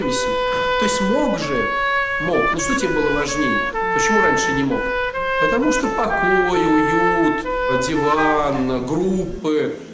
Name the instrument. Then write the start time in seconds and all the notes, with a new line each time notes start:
oboe
0.00 B4
1.40 C#5
2.32 D5
2.57 C#5
2.80 B4
3.27 C#5
3.73 A4
4.70 B4
5.13 C5
5.61 B4
5.82 A4
6.08 G4
6.52 A4
7.44 B4
7.94 A4
8.15 G4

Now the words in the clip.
висит. То есть мог же, мог. Ну что тебе было важнее? Почему раньше не мог? Потому что покой, уют, диван, группы,